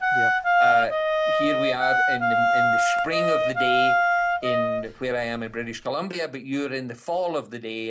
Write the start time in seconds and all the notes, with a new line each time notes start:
0.00 F#5
0.43 F5
0.89 D#5
1.77 F#5
2.19 F5
3.10 D#5
3.54 F5
4.41 D#5